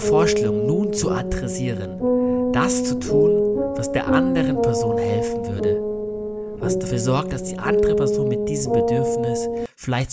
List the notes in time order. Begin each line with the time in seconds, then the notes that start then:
0.00 G#3
1.02 F#3
2.00 B3
3.07 G#3
3.55 C#4
4.06 C4
4.54 A#3
5.58 G#3
6.63 F#3
7.63 G#3
8.67 A#3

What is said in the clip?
Vorstellung nun zu adressieren, das zu tun, was der anderen Person helfen würde, was dafür sorgt, dass die andere Person mit diesem Bedürfnis vielleicht